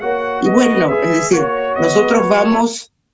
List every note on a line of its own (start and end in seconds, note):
0.00 0.44 A#3
0.00 0.88 F#4
0.00 0.44 C#5
0.00 0.43 F#5
0.44 0.87 B3
0.44 1.31 B4
0.44 0.87 D#5
0.87 1.31 G#3
0.87 1.31 G#4
0.87 1.31 E5
1.31 1.75 A#3
1.31 2.51 F#4
1.31 1.96 C#5
1.31 1.75 C#5
1.75 2.17 B3
1.75 2.16 D#5
1.96 2.37 B4
2.16 2.61 F#3
2.16 2.60 C#5
2.37 2.59 A#4
2.52 2.62 E4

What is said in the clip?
Y bueno, es decir, nosotros vamos